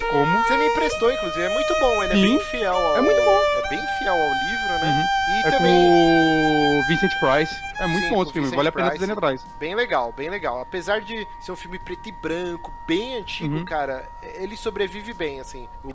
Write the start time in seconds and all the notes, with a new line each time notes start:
0.00 A#4
0.89 D#5
2.73 D5
3.63 G5
7.74 G#5
8.16 A#5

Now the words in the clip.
como. Você me emprestou, inclusive, é muito bom, ele é Sim. bem fiel ao... É muito bom. É bem fiel ao livro, né? Uhum. E é também... com o Vincent Price. É muito Sim, bom esse filme, vale a pena dizer atrás. Bem legal, bem legal. Apesar de ser um filme preto e branco, bem antigo, Uhum. cara, ele sobrevive bem, assim. O um